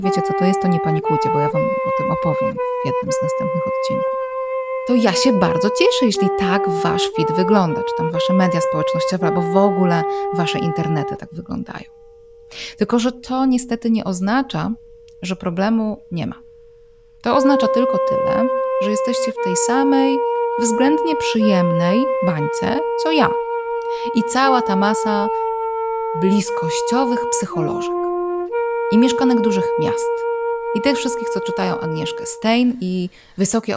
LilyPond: \new Staff \with { instrumentName = "saxophone" } { \time 4/4 \tempo 4 = 59 g'4 a'8 c''4 b'8 c''4~ | c''4 b'4 g'4 a'8 ais'8 | c''4 g'2 ais'4~ | ais'1~ |
ais'4 c''2 ais'4~ | ais'4 c''4 ais'2 | a'2 ais'4 f'4 | ais'1 | }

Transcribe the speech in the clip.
wiecie, co to jest, to nie panikujcie, bo ja Wam o tym opowiem w jednym z następnych odcinków. To ja się bardzo cieszę, jeśli tak Wasz fit wygląda, czy tam Wasze media społecznościowe, albo w ogóle Wasze internety tak wyglądają. Tylko, że to niestety nie oznacza, że problemu nie ma. To oznacza tylko tyle, że jesteście w tej samej, względnie przyjemnej bańce, co ja. I cała ta masa bliskościowych psycholożek i mieszkanek dużych miast. I tych wszystkich, co czytają Agnieszkę Stein i wysokie